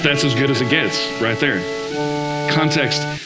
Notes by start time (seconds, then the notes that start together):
0.00 A3 C#4 A4 E5
1.90 D3 D4 F#5